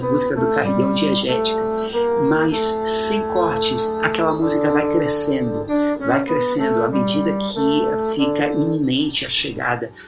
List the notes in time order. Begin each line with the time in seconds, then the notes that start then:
0.00 B3
0.35 A3
0.63 G3
1.27 A3
1.92 A#3
2.50 A3
4.39 D3
5.67 D4
5.99 C#4
6.26 B3
6.58 A3
6.91 G3
7.54 A3
8.16 D3